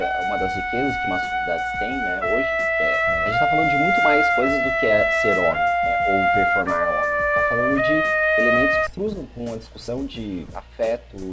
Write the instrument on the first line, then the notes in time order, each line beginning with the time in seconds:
trumpet
0.00 F#5
2.21 E5
3.31 F5
4.42 E5
5.54 F5
6.66 D5
7.76 D#5